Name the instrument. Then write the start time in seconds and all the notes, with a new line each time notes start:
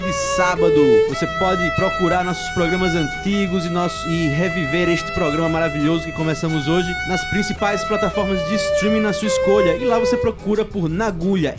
violin
0.00 C#5
0.57 A4
1.11 E5
2.19 F#5
3.31 E5
6.47 F#5
7.59 E5
8.13 D5
9.23 C5
9.78 B4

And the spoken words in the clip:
de sábado. Você pode procurar nossos programas antigos e, nosso, e reviver este programa maravilhoso que começamos hoje nas principais plataformas de streaming na sua escolha. E lá você procura por Nagulha,